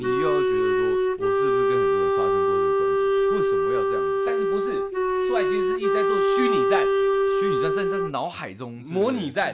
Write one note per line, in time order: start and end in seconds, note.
0.00 1.15 F#4
1.18 4.91 G4
4.91 5.78 F#4
5.80 8.10 G4